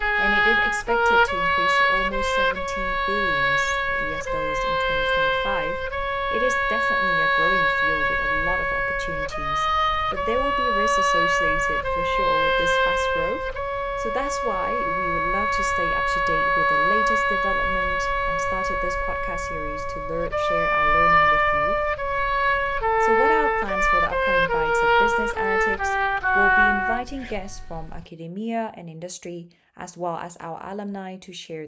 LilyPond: \new Staff \with { instrumentName = "oboe" } { \time 4/4 \tempo 4 = 71 gis'4 ais'8 cis''4 c''8 cis''4~ | cis''4 c''2 cis''4~ | cis''2. dis''4 | cis''2 c''2 |
cis''1~ | cis''1 | d''2 cis''4 a'4 | d''8 c''8 ais'4 a'8 g'8 fis'4 | }